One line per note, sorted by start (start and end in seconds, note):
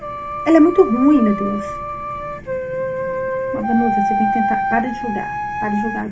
0.00 2.40 D5
2.45 3.62 C5
3.62 4.82 G5
4.82 6.02 G#5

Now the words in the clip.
ela é muito ruim, meu Deus. Mas, Vanusa, você tem que tentar. Para de julgar. Para de julgar.